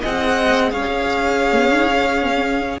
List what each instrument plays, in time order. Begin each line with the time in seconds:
0.00 cello C4, viola G#4, violin D#5 F#5
0.71 cello C#4, violin C#5 F5